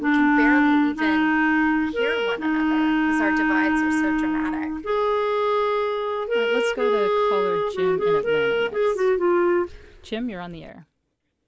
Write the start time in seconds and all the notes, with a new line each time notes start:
0.00 D4
0.95 D#4
1.92 A#4
2.38 D#4
4.83 G#4
6.27 A#4
6.76 G#4
7.74 F#4
7.98 G#4
8.22 A#4
8.71 G#4
8.95 F#4
9.17 F4